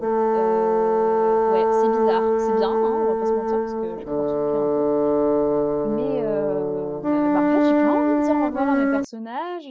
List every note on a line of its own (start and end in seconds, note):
0.00 4.00 A3
4.05 7.01 D3
7.01 8.51 D4
8.53 9.03 C#4